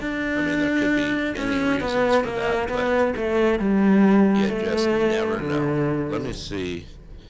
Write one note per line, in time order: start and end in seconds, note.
0.00 1.34 D4
1.37 1.80 C#4
1.80 2.23 B3
2.23 2.68 A#3
2.69 3.13 B3
3.16 3.59 A3
3.59 4.49 G3
4.49 5.38 A3
5.38 6.28 D3